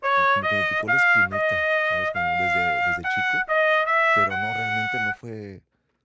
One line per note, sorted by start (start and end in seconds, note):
0.02 0.42 C#5
0.42 0.85 D#5
0.87 1.30 F5
1.31 2.14 D#5
2.14 3.00 F5
3.03 3.46 F#5
3.47 3.86 D#5
3.86 4.29 E5
4.30 5.16 F#5